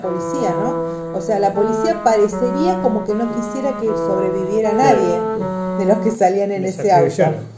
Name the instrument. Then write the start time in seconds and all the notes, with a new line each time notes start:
bassoon
0.01 E3
1.53 A3
1.90 G#3
2.30 F#3
3.07 G#3
3.84 E3
4.63 A3
5.38 F#3